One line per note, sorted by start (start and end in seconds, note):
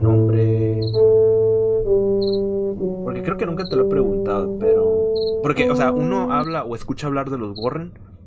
0.00 0.92 A2
0.92 1.84 A3
1.84 2.76 G3
2.79 3.69 F#3
3.69 4.59 G3
4.59 5.52 A3
5.56 6.44 B3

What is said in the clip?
nombre. Porque creo que nunca te lo he preguntado, pero. Porque, o sea, uno habla o escucha hablar de los Warren